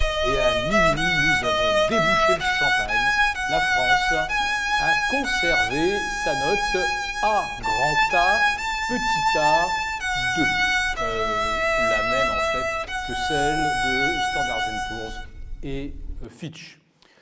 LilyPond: \new Staff \with { instrumentName = "violin" } { \time 4/4 \tempo 4 = 126 dis''4. e''8 fis''4 dis''4 | e''4 fis''4 gis''4 fis''4~ | fis''4 gis''2 fis''4 | gis''1 |
a''4 gis''4 a''2~ | a''4 fis''2 e''4~ | e''2. fis''4~ | fis''1 | }